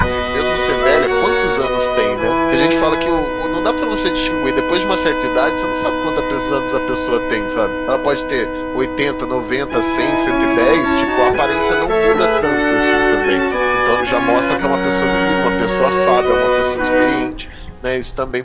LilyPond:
<<
  \new Staff \with { instrumentName = "violin" } { \time 4/4 \tempo 4 = 111 dis''4. e''8 fis''4 dis''4 | gis''2 fis''2~ | fis''1~ | fis''1~ |
fis''2 gis''2 | a''4 gis''8 fis''8 e''4 fis''4~ | fis''8 gis''16 a''16 gis''2 fis''4~ | fis''4 cis''4 dis''4 b'4 | }
  \new Staff \with { instrumentName = "oboe" } { \time 4/4 b'2 cis''4 b'4~ | b'1~ | b'1~ | b'1~ |
b'2. cis''4~ | cis''4 b'4 cis''8 b'8 a'4~ | a'4 d''4 cis''8 b'8 ais'4~ | ais'2 b'4 fis'4 | }
  \new Staff \with { instrumentName = "cello" } { \time 4/4 fis'1 | e'2 dis'2~ | dis'1~ | dis'1~ |
dis'2 e'2~ | e'8 fis'8 gis'4 a'8 gis'8 fis'4~ | fis'2 f'4 cis'4~ | cis'4 fis'2 dis'4 | }
  \new Staff \with { instrumentName = "bassoon" } { \time 4/4 b,4 b4 ais4 b4 | e2 b2~ | b1~ | b1~ |
b2 e'8 dis'8 cis'8 b8 | cis'8 dis'8 e'4 a4 d'4~ | d'8 cis'8 b4 cis'4 fis4~ | fis2 b4 b,4 | }
>>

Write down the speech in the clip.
de, mesmo ser velha, quantos anos tem, né? Que a gente fala que o, o- não dá pra você distinguir. Depois de uma certa idade, você não sabe quantos anos a pessoa tem, sabe? Ela pode ter 80, 90, 100, 110. Tipo, a aparência não muda tanto assim também. Então, já mostra que é uma pessoa vivida, uma pessoa sábia, uma pessoa experiente, né? Isso também